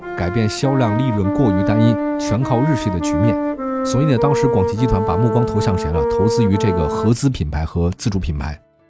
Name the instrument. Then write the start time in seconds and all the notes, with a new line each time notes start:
bassoon
0.00 F4
0.61 D#4
1.21 D4
2.40 D#4
2.98 D4
3.56 C4
4.15 A#3
4.76 A3
5.92 A#3
6.51 A3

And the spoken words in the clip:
改变销量利润过于单一、全靠日系的局面。所以呢，当时广汽集团把目光投向谁了？投资于这个合资品牌和自主品牌，